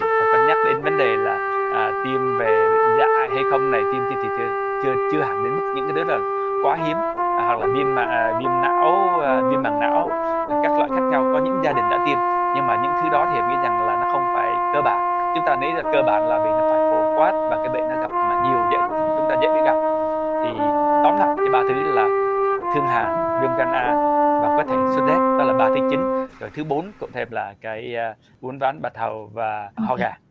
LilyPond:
\new Staff \with { instrumentName = "trombone" } { \time 4/4 \tempo 4 = 73 a'4 g'2 a'4 | g'1~ | g'16 e'8 f'8 g'8 e'8 f'4 c'8 d'16~ | d'16 e'8 d'8 c'4 f'4.~ f'16~ |
f'2.~ f'16 dis'8.~ | dis'2 f'4 dis'4~ | dis'4 d'4 g'4. f'8 | e'4 d'4 c'2 | }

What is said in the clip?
phải cân nhắc đến vấn đề là à, tiêm về bệnh dại à, hay không này tiêm kia thì chưa chưa, chưa hẳn đến mức những cái đứa là quá hiếm à, hoặc là viêm à, viêm não à, viêm màng não à, các loại khác nhau có những gia đình đã tiêm. Nhưng mà những thứ đó thì em nghĩ rằng là nó không phải cơ bản. Chúng ta nghĩ là cơ bản là vì nó phải phổ quát và cái bệnh nó gặp mà nhiều dễ chúng ta dễ bị gặp. Thì tóm lại chỉ ba thứ là thương hàn viêm gan A và có thể sốt rét đó là ba thứ chính rồi thứ bốn cộng thêm là cái uh, uốn ván bạch hầu và ho gà.